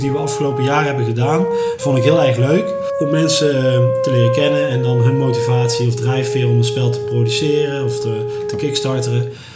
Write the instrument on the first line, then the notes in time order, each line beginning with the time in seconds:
horn
0.00 G#4
1.19 A#4
1.79 C5
2.35 C#5
3.53 C5
4.70 A#4
5.88 G#4